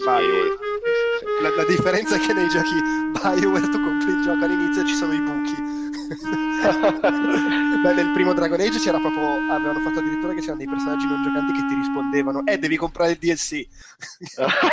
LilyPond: \new Staff \with { instrumentName = "clarinet" } { \time 4/4 \tempo 4 = 150 g'4. gis'8 ais'4 gis'4~ | gis'4 dis'2. | d'1~ | d'2.~ d'8 dis'8~ |
dis'4. d'2~ d'8~ | d'4. dis'2~ dis'8~ | dis'2~ dis'8 cis'4.~ | cis'1 | }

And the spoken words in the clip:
sì, BioWare. Sì, sì, sì. La, la, differenza è che nei giochi BioWare tu compri il gioco all'inizio e ci sono i buchi. Beh, nel primo Dragon Age c'era proprio, avevano fatto addirittura che c'erano dei personaggi non giocanti che ti rispondevano, eh, devi comprare il DLC.